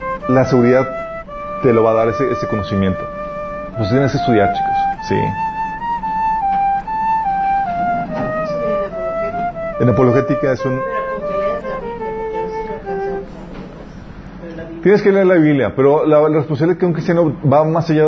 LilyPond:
\new Staff \with { instrumentName = "flute" } { \time 4/4 \tempo 4 = 145 c''8 d''8 e''2 d''4~ | d''1~ | d''4 e''4 f''4 g''4 | a''2 ais''8 a''4 g''8~ |
g''8 a''4 g''4 f''4 dis''8~ | dis''8 d''4 e''4 f''8 e''8 d''8~ | d''4. c''4. d''4 | c''8 ais'8 a'2 g'4 | }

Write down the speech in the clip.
la seguridad te lo va a dar ese, ese conocimiento. Pues tienes que estudiar, chicos. Sí. Eso viene en apologética. En apologética es un... Pero con que leas la Biblia, porque a veces no alcanzamos Tienes que leer la Biblia, pero la, la responsabilidad de un cristiano va más allá